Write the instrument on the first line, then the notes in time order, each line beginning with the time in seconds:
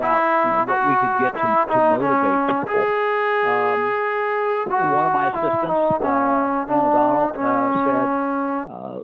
trombone
0.02 E4
0.67 F#4
1.34 E4
1.68 D#4
2.00 C#4
2.67 G#4
4.70 F#4
5.34 E4
5.67 D#4
6.02 C#4
6.67 D4
7.35 C#4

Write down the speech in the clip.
out, you know, what we could get to to motivate people. Um, one of my assistants, uh, Ann O'Donnell, uh, said, uh,